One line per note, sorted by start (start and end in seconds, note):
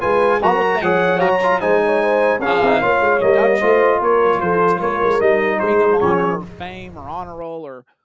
0.00 0.42 G#3
0.00 0.40 F4
0.00 0.40 B4
0.00 0.40 G#5
0.41 0.81 F#3
0.41 0.82 F#4
0.41 0.81 A#4
0.41 0.82 A#5
0.81 1.20 F3
0.81 1.19 G#4
0.81 1.60 C#5
0.81 1.20 F#5
1.19 1.60 F#3
1.19 1.39 F#4
1.19 1.60 A#5
1.43 1.60 F4
1.60 2.39 G#3
1.60 2.40 D#4
1.60 1.80 C5
1.60 2.40 G#5
1.85 2.02 C#5
2.02 2.40 C5
2.39 2.59 C#4
2.39 2.62 C#4
2.39 2.79 G#4
2.39 3.20 F5
2.61 2.81 C4
2.61 2.81 D#4
2.79 3.00 A#3
2.79 3.21 F4
2.79 3.59 C#5
3.00 3.20 G#3
3.21 3.62 G3
3.21 3.61 A#3
3.21 4.01 D#5
3.59 4.00 A3
3.59 5.20 F4
3.59 3.99 C5
4.00 4.40 A#3
4.00 4.40 A#4
4.00 4.40 C#5
4.40 4.80 F3
4.40 4.79 A4
4.40 4.80 C5
4.79 5.02 A#3
4.79 5.59 A#4
4.79 5.20 C#5
5.03 5.20 G#3
5.20 5.60 G3
5.20 5.99 D#4
5.20 5.59 D#5
5.59 6.01 G#3
5.59 6.42 G#4
5.59 5.99 C5
5.99 6.42 F3
5.99 6.39 C#4
5.99 6.40 C#5